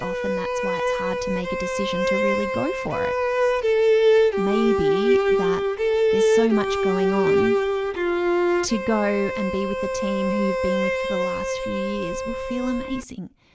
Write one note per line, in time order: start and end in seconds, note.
0.00 1.43 B4
1.43 2.88 C5
2.90 3.61 B4
3.61 4.32 A4
4.32 5.76 G4
5.77 6.49 A4
6.49 7.94 G4
7.95 8.67 F4
8.68 13.02 C5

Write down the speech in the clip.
off and that's why it's hard to make a decision to really go for it. Maybe that there's so much going on to go and be with the team who you've been with for the last few years will feel amazing.